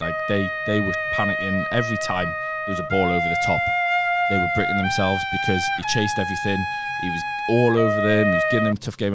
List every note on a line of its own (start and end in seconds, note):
0.01 2.90 D#5
2.90 4.83 F5
4.83 5.79 G5
5.82 7.76 G#5
7.76 8.73 D#5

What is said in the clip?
Like they they were panicking every time there was a ball over the top. They were bricking themselves because he chased everything. He was all over them. He was giving them a tough game.